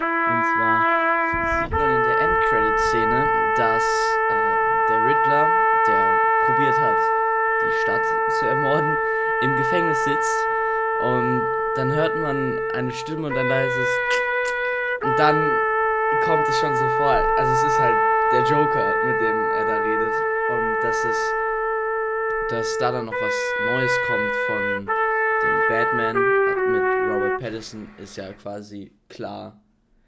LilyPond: \new Staff \with { instrumentName = "trumpet" } { \time 4/4 \tempo 4 = 70 e'2 a'2~ | a'1~ | a'1~ | a'2.~ a'8 b'8~ |
b'4. a'2~ a'8~ | a'1~ | a'2. b'4~ | b'4 a'4. g'8 fis'4 | }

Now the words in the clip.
Und zwar sieht man in der Endcredit-Szene, dass äh, der Riddler, der probiert hat, die Stadt zu ermorden, im Gefängnis sitzt. Und dann hört man eine Stimme und dann da ist es. Und dann kommt es schon so vor. Also es ist halt der Joker, mit dem er da redet. Und dass es, dass da dann noch was Neues kommt von dem Batman mit Robert Pattinson, ist ja quasi klar.